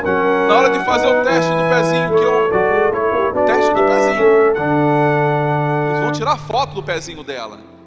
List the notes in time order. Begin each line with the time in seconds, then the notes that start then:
0.00 F#3 C#4 A#4 F#5
0.86 B3 D#4 B4
1.26 E3 E4 G#5
2.08 A3 A4 C#5
2.51 F#3 F#4 D5
2.69 G#3
2.90 A3 E4 C#5
3.11 A#3 G4
3.32 B3 D4 F#4 D5
3.52 A3
3.74 G3 B4 E5
4.15 A3 C#4 A4
4.54 D3 D4 F#5